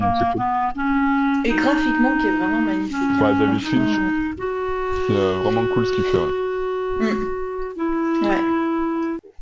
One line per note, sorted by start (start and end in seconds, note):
0.00 0.35 A#3
0.36 0.72 B3
0.75 1.47 C#4
1.47 2.89 D#4
2.89 3.61 C#4
3.61 4.34 D#4
4.37 7.75 F#4
7.75 9.19 E4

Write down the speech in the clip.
donc c'est cool. Et graphiquement, qui est vraiment magnifique. Ouais, hein, David franchement. Finch. C'est euh, vraiment cool ce qu'il fait, ouais. Mm. Ouais.